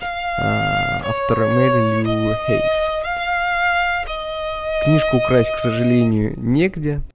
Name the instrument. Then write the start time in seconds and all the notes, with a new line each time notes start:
violin
0.00 F5
1.02 C#5
2.05 D#5
3.03 F5
4.07 D#5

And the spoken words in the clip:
а, автор Мэри Лью Хейс. Книжку украсть, к сожалению, негде.